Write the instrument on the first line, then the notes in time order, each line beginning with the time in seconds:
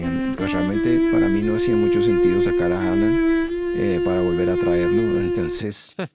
viola
0.00 C4
0.39 D4
0.73 E4
1.41 F4
2.79 E4
3.48 F4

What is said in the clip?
pues realmente para mí no hacía mucho sentido sacar a Haaland eh, para volver a traerlo. Entonces,